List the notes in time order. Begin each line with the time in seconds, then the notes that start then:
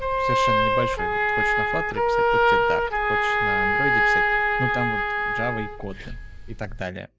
0.00 C5
0.97 G#4
1.95 A#4
2.90 G#4